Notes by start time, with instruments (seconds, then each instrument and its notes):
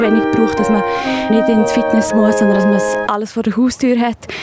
0.00 tuba D#4, trombone G4, horn A#4, trumpet G5
0.55 tuba C#4, trombone F4
1.02 tuba C4, trombone D#4, horn D#5
1.56 tuba A#3, horn C#5
2.07 tuba G#3, horn C5, trumpet G#5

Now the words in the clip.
wenig braucht, dass man nicht ins Fitness muss, sondern dass man alles vor der Haustür hat,